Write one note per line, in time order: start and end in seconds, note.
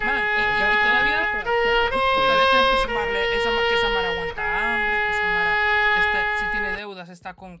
0.00 1.45 G#4
1.45 1.90 A#4
1.90 2.87 C5
2.87 4.32 A#4
4.36 6.78 G#4